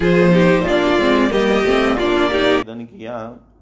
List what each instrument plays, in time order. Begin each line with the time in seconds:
0.00 cello F3, viola F4, violin G#4 C5
0.31 viola D#4, violin G4
0.63 cello A#3, viola D4, violin F4 D5
0.98 cello G#3, viola C4
1.30 cello G3, viola A#3, violin G4 D#5
1.63 cello A3, viola C4
1.96 cello A#3, viola D4, violin F4 D5
2.31 viola D#4, violin G4